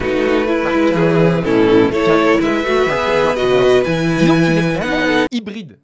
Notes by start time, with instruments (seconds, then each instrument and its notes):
0.00 cello A3, viola D#4, violin F#4 B4
0.46 viola E4, violin E4
0.73 cello G#3
0.94 cello E3, violin G#4
1.43 cello A2, viola C#4, violin E4 A4
1.90 cello A3, viola E4, violin A4 C#5
2.38 cello G#3, violin B4 E5
2.63 cello A3, viola F#4
2.89 cello B3, viola G#4
3.35 cello B2, viola F#4, violin D#5
3.83 cello E3, viola E4, violin G#5
4.80 cello B3, viola D#4, violin F#5
5.05 violin A4